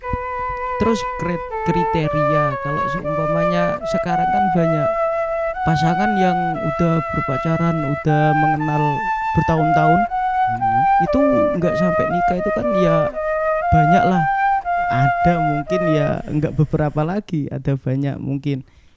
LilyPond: \new Staff \with { instrumentName = "flute" } { \time 4/4 \tempo 4 = 119 b'2. a'4 | d''4 cis''4 d''4. e''8 | fis''4 e''2 fis''4~ | fis''4 e''2. |
g''4 a''2 f''4 | fis''4 g''4 d''4 dis''4 | f''8 dis''8 d''4 dis''4 f''4 | g''4 f''2 dis''4 | }